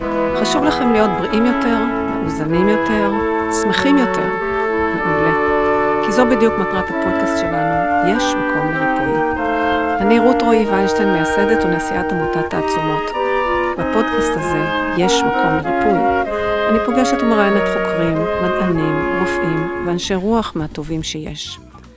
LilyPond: <<
  \new Staff \with { instrumentName = "flute" } { \time 4/4 \tempo 4 = 96 e'8 fis'8 gis'4 a'2 | b'4 cis''2. | d''2. e''4 | f''4 g''2 f''4~ |
f''4 g''2. | ais''2 gis''2 | fis''4 f''4 dis''4 f''8 dis''8~ | dis''2 cis''2 | }
  \new Staff \with { instrumentName = "oboe" } { \time 4/4 b4 e'2. | gis'4 a'2.~ | a'1~ | a'4 g'2 c''4 |
ais'1 | dis''4 d''4 dis''4 c''4 | ais'4 gis'8 ais'8 c''4 cis''4~ | cis''4 c''4 gis'2 | }
  \new Staff \with { instrumentName = "clarinet" } { \time 4/4 gis8 a8 b4 cis'2 | e'2 fis'4 g'8 e'8 | fis'2. e'4 | d'2 dis'2 |
d'4 dis'2~ dis'8 f'8 | g'8 gis'8 g'8 f'8 dis'4 f'8 dis'8 | cis'8 dis'8 f'8 fis'8 gis'2 | ais'4 gis'8 fis'8 f'2 | }
  \new Staff \with { instrumentName = "bassoon" } { \time 4/4 e2 cis4 a,4 | e4 a4 fis4 a4 | d2. cis'4 | d'4 b4 c'8 ais8 a4 |
ais4 dis2. | dis'4 b4 c'8 ais8 gis4 | ais8 c'8 cis'4 gis4 cis'4 | fis4 gis4 cis2 | }
>>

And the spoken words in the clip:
חשוב לכם להיות בריאים יותר, מאוזנים יותר, שמחים יותר. מעולה. כי זו בדיוק מטרת הפודקאסט שלנו, יש מקום לריפוי. אני רות רועי ויינשטיין, מייסדת ונשיאת עמותת תעצומות. בפודקאסט הזה יש מקום לריפוי. אני פוגשת ומראיינת חוקרים, מדענים, רופאים ואנשי רוח מהטובים שיש.